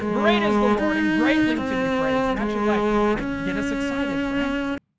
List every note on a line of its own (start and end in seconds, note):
0.00 0.78 G#3
0.78 1.57 D#4
1.57 2.37 C4
2.37 3.17 G#3
3.19 4.78 C#4